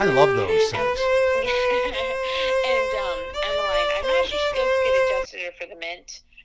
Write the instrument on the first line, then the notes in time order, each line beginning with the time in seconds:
violin
0.00 G4
0.47 A4
0.73 B4
0.97 C5
1.44 B4
1.92 C5
3.33 D5
4.02 C5
4.30 D5
4.53 C5